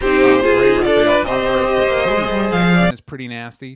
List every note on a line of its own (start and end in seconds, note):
0.01 0.43 C4
0.01 0.41 D#4
0.01 0.42 G4
0.01 0.81 C5
0.41 1.25 F4
0.41 0.60 F4
0.41 0.84 G#4
0.60 0.81 D#4
0.81 1.26 D4
0.81 1.06 A4
0.81 1.23 D5
1.06 1.26 B4
1.25 1.87 C4
1.25 2.06 G4
1.25 2.73 C5
1.25 2.51 D#5
1.87 2.08 A#3
2.06 2.29 G#3
2.06 2.90 G#4
2.30 2.51 G3
2.51 2.91 F3
2.51 2.91 F5
2.73 2.91 D5